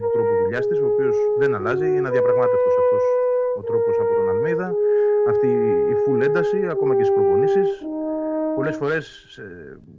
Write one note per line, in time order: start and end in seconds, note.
0.00 0.52 A#4
0.55 1.58 G#4
1.59 2.07 F#4
2.07 3.63 B4
3.63 4.66 A#4
4.66 6.72 G#4
6.72 7.75 G4
7.81 8.84 D#4